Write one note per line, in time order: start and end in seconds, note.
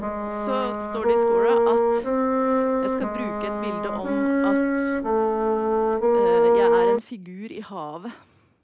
0.00 1.00 G#3
1.02 2.02 A#3
2.03 3.00 C4
3.00 4.00 G#3
4.03 5.03 C#4
5.03 6.00 A3
6.00 6.99 A#3